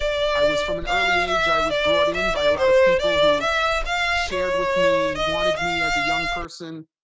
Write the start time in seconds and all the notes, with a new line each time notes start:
0.00 D5
0.86 F5
1.27 E5
1.70 D5
2.14 E5
2.35 D5
2.58 C5
2.99 D5
3.40 E5
3.85 F5
4.30 C#5
5.15 D#5
5.56 F5